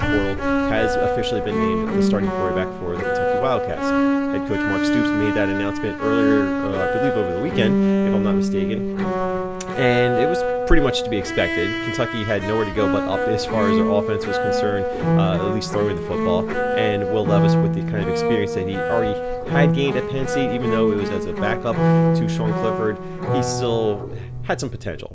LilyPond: \new Staff \with { instrumentName = "double bass" } { \time 4/4 \tempo 4 = 80 d'8 cis'8 b4 a8 g8 fis4 | b4 cis'4 d'2 | cis'4 b4 g2 | fis4 b2 e'4~ |
e'8 dis'8 cis'8 b8 a4 b4 | e8 fis8 gis8 a8 b4 e4 | ais4 b4 e8 gis8 b8 a8 | gis8 fis8 e4 fis4 b,4 | }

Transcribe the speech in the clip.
portal, has officially been named the starting quarterback for the Kentucky Wildcats. Head coach Mark Stoops made that announcement earlier, uh, I believe over the weekend, if I'm not mistaken. And it was pretty much to be expected. Kentucky had nowhere to go but up as far as their offense was concerned, uh, at least throwing the football. And Will Levis, with the kind of experience that he already had gained at Penn State, even though it was as a backup to Sean Clifford, he still had some potential.